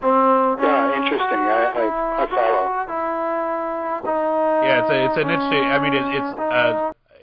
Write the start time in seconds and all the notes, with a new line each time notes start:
0.02 C4
0.57 C#4
1.18 F#4
1.75 E4
2.30 F#4
2.88 E4
4.05 D#4
5.21 C#4
6.37 D#4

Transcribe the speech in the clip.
Yeah, interesting. I I, I follow. Yeah, it's a, it's an interesting. I mean, it, it's uh,